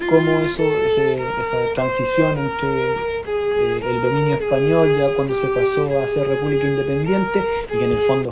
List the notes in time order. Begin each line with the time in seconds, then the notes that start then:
0.00 F4
0.58 A4
1.17 A#4
1.76 C5
2.35 A#4
3.26 G#4
3.81 A#4
4.40 G#4
5.28 G4
5.90 G#4
7.05 A#4
7.69 G#4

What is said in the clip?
cómo eso, ese, esa transición entre eh, el dominio español ya cuando se pasó a ser república independiente y que en el fondo